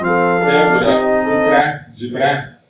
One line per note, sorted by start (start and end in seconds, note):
0.00 0.81 F3
0.00 0.41 C4
0.00 0.83 A4
0.00 0.85 F5
0.42 0.83 D4
0.83 1.61 C4
0.83 1.61 D#4
0.83 1.23 G4
0.83 1.61 D#5
1.23 1.61 A4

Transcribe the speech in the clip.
Débora Duprá, de Brá.